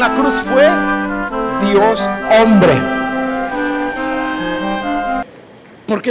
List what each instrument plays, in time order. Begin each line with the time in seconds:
0.00 bassoon A3, clarinet C4, oboe E4, flute A4
0.22 oboe F#4
0.42 bassoon G3, clarinet D4, oboe G4, flute B4
1.08 oboe F4
1.28 bassoon A3, clarinet C4, oboe E4, flute C5
1.58 bassoon G3
1.74 bassoon F3, oboe A4, flute D5
1.95 bassoon G3, clarinet B3, oboe G4
2.18 bassoon C3, clarinet C4, flute E5
3.10 bassoon C4
3.28 flute F5
3.49 bassoon B3, clarinet D4, flute G5
3.92 bassoon C4, clarinet D#4, oboe C5
4.36 bassoon F3, flute G#5
4.59 bassoon G3, flute G5
4.79 bassoon G#3, clarinet D4, flute F5
5.04 clarinet C4